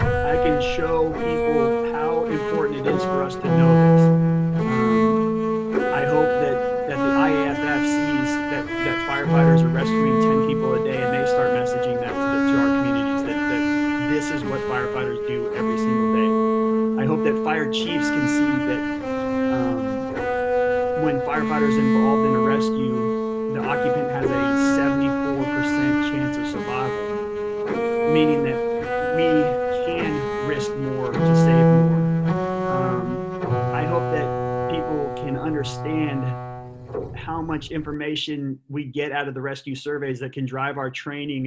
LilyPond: \new Staff \with { instrumentName = "double bass" } { \time 4/4 \tempo 4 = 52 b4 ais4 gis8 fis8 e4 | a4 b4 cis'8 d'4 e'8 | e8 a4 b4 cis'4 d'8~ | d'8 gis4 a2 d'8~ |
d'8 c'4 b4 a4.~ | a8 b8 cis'4 d'4 gis4 | ais4 b4 gis4 e4 | fis4 b,2. | }